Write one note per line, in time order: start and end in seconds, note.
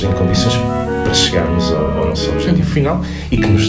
0.00 0.43 B2
0.00 0.86 B3
0.00 1.53 F#4
0.00 0.67 D#5
0.43 0.84 B3
0.67 0.86 E5
0.84 1.27 A#3
0.84 1.29 C#4
0.84 1.29 F#5
1.29 1.72 B3
1.29 1.73 B3
1.29 2.14 D#5
1.53 1.73 G#4
1.73 2.15 G3
1.73 2.16 A#3
1.73 2.16 A#4
2.14 2.58 G#3
2.14 2.59 D#4
2.14 2.59 G#4
2.14 2.58 B4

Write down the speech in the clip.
deem condições para chegarmos ao, ao nosso objetivo Uhum. final e que nos